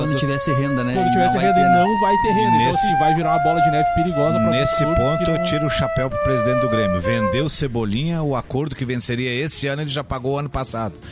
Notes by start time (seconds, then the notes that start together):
0.00 C#5
0.92 F#5
1.40 F5
1.84 A#5
2.26 A5
2.73 G5
3.20 F5
4.08 E5
6.10 D5
7.02 C5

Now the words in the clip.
Quando da- tivesse renda, né? quando tivesse não renda ter, e né? não vai ter renda. Então, Nesse- assim, vai virar uma bola de neve perigosa para Nesse ponto eu tiro o chapéu pro presidente do Grêmio. Vendeu Cebolinha, o acordo que venceria esse ano ele já pagou o ano passado,